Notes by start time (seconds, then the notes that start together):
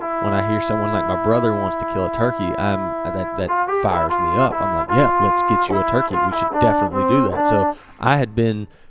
0.00 E4
3.48 F4
3.67 G4
3.93 E4
4.09 F4
4.51 E4
4.88 F4
5.71 E4
6.12 F4
6.31 E4
6.52 D4
6.91 C4
7.35 D4